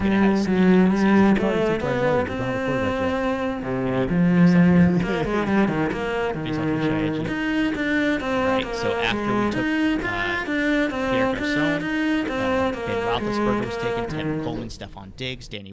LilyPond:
\new Staff \with { instrumentName = "cello" } { \time 4/4 \tempo 4 = 132 g4 fis4 g4 a4 | b4 c'2. | c4 f2 ais8 gis8 | g8 dis8 ais4 dis2 |
dis'4 d'4 c'4 ais4 | gis4 dis'4 f'4 d'4 | c'4 d'4 dis'4 c'4 | ais4 gis4 ais4 dis4 | }